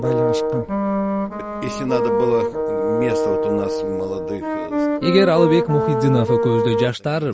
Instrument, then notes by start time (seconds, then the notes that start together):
bassoon
0.00 D#3
0.68 G3
1.29 G#3
1.87 A#3
2.52 D#3
4.40 D#4
4.69 D4
5.00 C4
5.33 A#3
5.66 A3
6.25 A#3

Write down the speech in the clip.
байланышкан. Если надо было место вот у нас молодых э, эгер алыбек мухиддинов экөөбүздөй жаштар